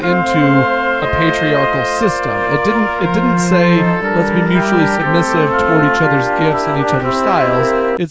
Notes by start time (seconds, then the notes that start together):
0.00 A3 C4 C5 F5
1.02 F4 D#5
2.00 A#3 D5
2.50 A#4
3.02 F3 C5
3.50 A4
3.76 D#4
4.00 G3 D4 A#4
4.51 E4 G4
4.76 D4
5.01 A3 C4 A4
5.51 F4
5.99 A#3 D4 G4
6.51 E4
6.77 D4
7.02 C4 E4
7.52 A#3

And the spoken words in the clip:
into a patriarchal system. It didn't. It didn't say let's be mutually submissive toward each other's gifts and each other's styles. It